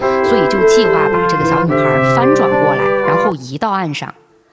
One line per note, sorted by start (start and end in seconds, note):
0.00 0.27 C4
0.00 1.10 E4
0.00 0.54 G4
0.00 1.68 C5
0.28 0.56 B3
0.55 0.84 A3
0.55 1.39 A4
0.84 1.11 G3
1.11 1.39 F3
1.11 1.67 F4
1.40 1.67 E3
1.40 1.68 B4
1.67 1.93 D3
1.67 2.50 G4
1.67 2.77 C5
1.67 2.20 E5
1.93 2.20 C3
2.20 3.32 G3
2.20 3.32 D5
2.50 2.77 D4
2.77 3.04 G4
2.77 3.32 B4
3.04 3.31 F4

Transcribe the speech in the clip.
所以就计划把这个小女孩翻转过来，然后移到岸上。